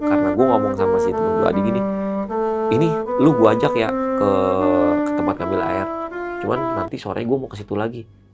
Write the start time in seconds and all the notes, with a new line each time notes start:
0.00 D4
0.37 C4
0.77 A#3
1.11 A3
1.50 G3
2.28 A3
3.05 B3
3.84 C4
4.58 D4
5.38 E4
6.10 F4
6.53 E4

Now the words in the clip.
Karena gue ngomong sama si temen gue Adi gini ini lu gue ajak ya ke ke tempat ngambil air. Cuman nanti sore gue mau ke situ lagi.